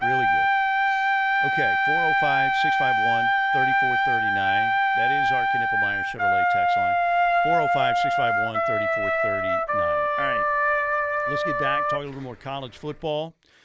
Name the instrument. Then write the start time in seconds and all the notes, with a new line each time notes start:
trumpet
0.00 G5
6.18 F5
8.53 E5
9.67 D5